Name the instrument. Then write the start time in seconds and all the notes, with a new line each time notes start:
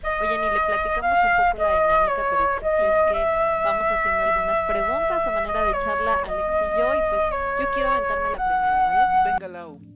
flute
0.03 D#5
1.01 F5
1.57 D#5
2.07 C#5
2.62 D#5
3.13 E5
5.47 D#5
5.72 C#5
6.27 D#5
7.31 C#5
8.36 F#5